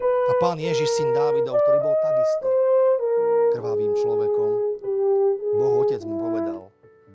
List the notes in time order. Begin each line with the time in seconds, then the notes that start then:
0.00 B4
0.61 A#4
1.50 D5
1.80 D#5
2.42 C5
2.99 A#4
3.59 G#4
4.81 G4
5.38 G#4
6.00 E4